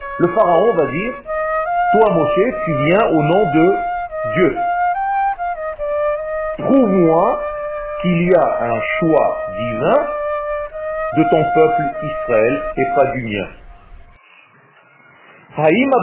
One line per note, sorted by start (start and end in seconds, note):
0.00 1.23 C#5
1.25 1.65 D#5
1.65 2.05 F5
2.05 2.46 D5
2.49 2.68 D#5
2.68 2.88 D5
2.88 3.08 D#5
3.10 4.09 F5
4.09 4.50 D#5
4.54 4.94 F5
4.94 5.35 G5
5.37 5.54 F5
5.54 5.75 D#5
5.77 6.16 D5
6.16 6.57 D#5
6.58 8.22 D5
8.22 9.86 D#5
9.86 10.68 D5
10.71 11.11 D#5
11.11 11.91 F5
11.91 12.74 D#5
12.75 13.16 F5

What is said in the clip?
le pharaon va dire, toi Moshe, tu viens au nom de Dieu. Prouve-moi qu'il y a un choix divin de ton peuple Israël et pas du mien.